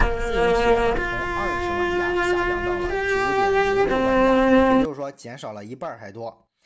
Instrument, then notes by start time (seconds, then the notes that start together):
cello
0.00 A#3
0.97 F4
2.89 G4
3.89 C4